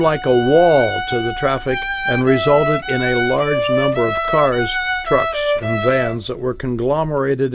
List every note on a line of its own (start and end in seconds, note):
0.00 1.67 F#5
1.67 2.23 G5
2.26 2.82 E5
2.82 3.38 F#5
3.38 3.95 D5
3.95 4.51 E5
4.51 5.05 F#5
5.05 5.33 E5
5.33 5.61 D5
5.61 6.17 E5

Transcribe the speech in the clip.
like a wall to the traffic and resulted in a large number of cars, trucks, and vans that were conglomerated